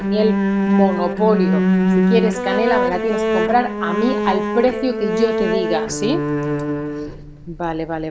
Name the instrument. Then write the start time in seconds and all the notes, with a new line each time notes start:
cello
0.00 G3
1.16 F#3
2.33 B3
2.92 A3
3.50 G#3
4.70 A3
5.89 D3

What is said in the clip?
tenía el monopolio. Si quieres canela, me la tienes que comprar a mí al precio que yo te diga, ¿sí? Vale, vale,